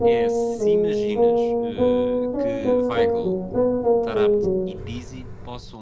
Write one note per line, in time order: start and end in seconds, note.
0.00 0.59 A#3
0.59 1.15 G#3
1.15 1.75 A#3
1.77 2.34 B3
2.34 2.63 C#4
2.64 2.94 B3
2.95 3.23 A#3
3.23 3.53 F#3
3.54 3.83 B3
3.83 4.13 A#3
4.13 4.42 G#3
4.43 4.73 F#3